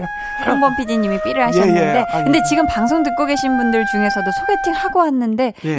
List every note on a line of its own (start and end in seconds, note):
0.00 0.82 G#5
0.84 1.66 D#5
1.66 3.31 F5
3.31 4.94 G5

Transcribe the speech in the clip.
네. 홍범 PD님이 삐를 하셨는데. 예, 예. 아니, 근데 지금 방송 듣고 계신 분들 중에서도 소개팅 하고 왔는데 예.